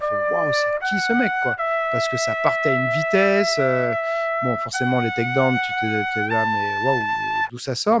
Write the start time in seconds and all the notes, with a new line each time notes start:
0.00 D5
0.80 F#5
1.57 E5
4.73 F#5
6.29 A5